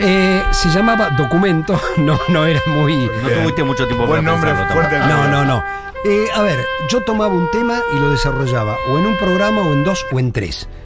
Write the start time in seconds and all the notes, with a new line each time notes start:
0.00 G4
1.71 C5
3.39 B4
4.23 G4
5.94 C5
7.21 A#4
8.45 C5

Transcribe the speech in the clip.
Eh, se llamaba Documento, no, no era muy... no tuviste mucho tiempo Buen para nombre, pensarlo fuerte No, no, no. Eh, a ver, yo tomaba un tema y lo desarrollaba o en un programa o en dos o en tres.